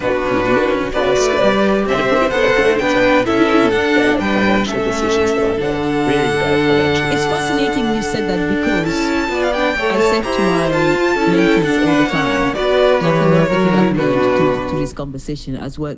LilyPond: <<
  \new Staff \with { instrumentName = "violin" } { \time 4/4 \tempo 4 = 129 b'2 d''2 | e''4 fis''4 g''4 e''4 | fis''4 g''4 e''2 | fis''1~ |
fis''2~ fis''8 g''8 a''4~ | a''16 f''16 g''4 a''8 ais''4 a''4~ | a''8 g''8 fis''2 d''4 | cis''2 b'2 | }
  \new Staff \with { instrumentName = "violin" } { \time 4/4 fis'2 b'2 | c''2 b'4 a'4~ | a'4 b'4 a'2~ | a'1~ |
a'1 | d''4 cis''4 c''2 | a'4. b'8 cis''4 b'4~ | b'4 ais'4 fis'2 | }
  \new Staff \with { instrumentName = "viola" } { \time 4/4 d'2 fis'4 g'4~ | g'4 a'4 d'4 e'4 | d'2 cis'2 | d'1~ |
d'2. e'4 | f'8 d'8 a'4 g'4 f'4 | e'4 d'4 cis'4 fis'4 | g'4 fis'8 e'8 d'2 | }
  \new Staff \with { instrumentName = "cello" } { \time 4/4 b8 cis'8 d'8 cis'8 b8 a8 g4 | c'4 b8 a8 b4 cis'4 | d'4 g4 a2 | d1~ |
d2 d'4 cis'4 | b4 a4 e'4 f'4 | cis'4 d'4 ais4 b4 | e4 fis4 b,2 | }
>>